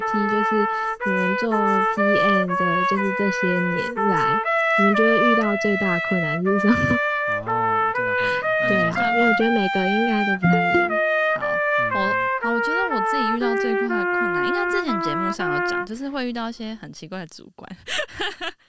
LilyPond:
\new Staff \with { instrumentName = "trumpet" } { \time 4/4 \tempo 4 = 121 a'2 b'4 a'4 | d''4 cis''4 b'2 | a'4 e''4 d''4 e''4~ | e''4 d''2 a'4 |
b'4 dis''4 f''4 g''4~ | g''4 f''4 dis''4 d''4 | c''4 ais'4 a'4 g'4 | f'2 e'4 f'4 | }